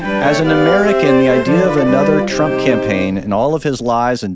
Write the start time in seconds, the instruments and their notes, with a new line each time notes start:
0.00 cello G3, horn D4, violin B4, clarinet G5
0.22 cello A3, violin C#5
0.41 cello B3, horn G4, violin D5, clarinet F5
0.83 cello C4, violin C5, clarinet E5
1.02 clarinet D5
1.26 cello A3, clarinet C5
1.45 cello F3, horn A4, clarinet D5
1.64 cello D3, horn F4, violin B4
1.78 violin A4
1.85 cello G3, horn D4, violin B4
2.09 horn G4
2.19 horn F4
2.27 cello C3, horn D#4, violin G4, clarinet C5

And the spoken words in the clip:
as an American, the idea of another Trump campaign and all of his lies and